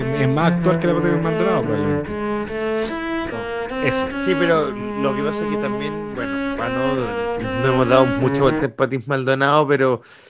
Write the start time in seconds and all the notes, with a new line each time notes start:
0.00 A3
0.42 F3
0.61 E3
0.83 D3
1.23 A3
1.63 D3
2.06 G#3
2.48 A3
2.88 E4
3.30 A#3
3.69 C4
4.11 C#4
4.51 G#3
6.17 C#4
6.60 C4
6.98 A#3
7.43 C4
7.83 C#4
8.22 C#3
8.42 D#3